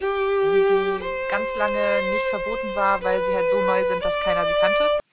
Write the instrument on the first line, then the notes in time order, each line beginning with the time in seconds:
violin
0.00 G4
1.00 C5
3.00 B4
4.00 D5